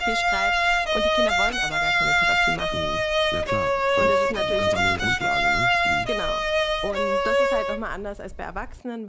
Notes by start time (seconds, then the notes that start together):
0.00 F5
0.85 D#5
1.28 F5
1.52 F#5
1.70 F5
2.58 D#5
3.46 C#5
4.35 D#5
4.75 F5
4.99 F#5
5.19 F5
6.06 D#5
6.94 C#5